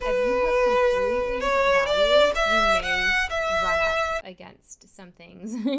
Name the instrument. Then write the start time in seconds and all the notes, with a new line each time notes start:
violin
0.00 B4
1.40 C#5
1.85 D5
2.35 E5
2.82 F#5
3.30 E5